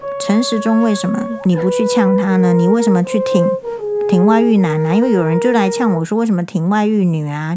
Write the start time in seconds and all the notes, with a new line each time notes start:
0.00 C#5
1.53 B4
2.27 A#4
3.04 C5
3.63 A#4
3.78 G#4
4.54 A#4